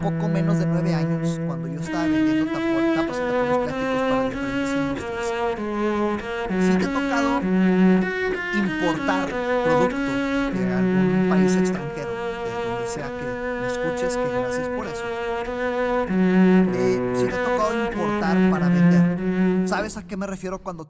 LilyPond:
\new Staff \with { instrumentName = "cello" } { \time 4/4 \tempo 4 = 97 e2. dis'4 | e'4 b4 c'4 cis'4 | ais4 gis4 ais8 fis8 cis'4 | fis4 fis'8 f'8 dis'8 cis'8 b4 |
cis'4 fis2 ais4~ | ais4 b2. | ais4 b4 fis4 b,4 | b8 ais8 gis8 fis8 f4 fis4 | }